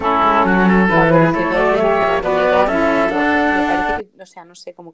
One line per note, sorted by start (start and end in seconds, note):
0.00 0.21 A3
0.00 0.88 C#4
0.00 0.46 E4
0.00 0.86 A4
0.22 0.45 G#3
0.45 0.89 F#3
0.45 0.68 F#4
0.68 1.12 A4
0.87 1.34 E3
0.87 1.55 E4
0.87 1.32 B4
1.12 1.33 G#4
1.33 2.01 A3
1.33 1.77 A4
1.33 1.54 C#5
1.54 1.77 F#4
1.54 1.75 D5
1.75 2.21 G4
1.75 2.23 C#5
1.75 2.20 E5
2.03 2.23 A#3
2.21 2.66 B3
2.21 2.66 F#4
2.21 2.65 B4
2.21 2.67 D5
2.65 3.09 C#4
2.65 3.10 E4
2.65 3.99 A4
2.65 3.10 E5
3.09 3.98 D4
3.09 3.99 D4
3.09 3.99 F#5